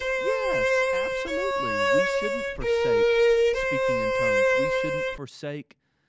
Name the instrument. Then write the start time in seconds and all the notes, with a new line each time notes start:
violin
0.00 C5
1.27 C#5
2.61 A#4
3.54 C5